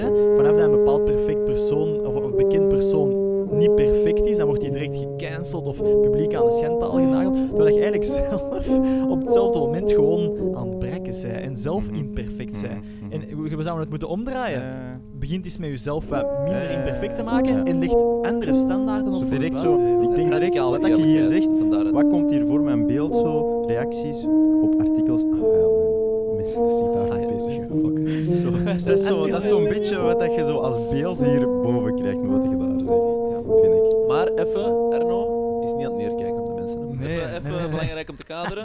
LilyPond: \new Staff \with { instrumentName = "tuba" } { \time 4/4 \tempo 4 = 52 gis2 g4 gis4 | cis4 gis8 ais8 c'8 gis8 cis'8 c'8 | ais8 gis8 fis4 gis2~ | gis2 cis'4 c'8 ais8 |
c'4 f'4 dis'4 d'4 | ais4 dis'4 a4 ais4 | dis8 f8 g8 gis8 ais4 b4 | c'8 ais8 a4 ais2 | }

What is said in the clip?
Hè? Vanaf dat een bepaald perfect persoon of bekend persoon niet perfect is, dan wordt hij direct gecanceld of publiek aan de schendpaal Mhm. genageld. Terwijl je eigenlijk zelf op hetzelfde moment gewoon aan het brekken zij en zelf Mhm. imperfect zij. Mhm. En we zouden het moeten omdraaien. Eh, Begint eens met jezelf wat minder ja, imperfect te maken ja. en legt andere standaarden op Zo voor direct de zo, ik denk direct, wat dat je hier zegt, wat komt hier voor mijn beeld zo? Reacties op artikels. Ah, Helen. Mensen die zich daarmee Ah, bezig houden. Zo, dat is zo- dat is zo'n beetje wat dat je zo als beeld hierboven krijgt met wat je daar zegt. Ja. Vind ik. Maar even, Erno is niet aan het neerkijken op de mensen. Hè? Nee, even nee, even nee, nee. belangrijk om te kaderen.